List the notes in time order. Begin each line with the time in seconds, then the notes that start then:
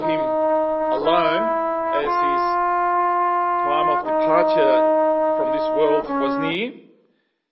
0.00 D#4
1.04 E4
2.05 F4
4.04 D#4
6.04 C#4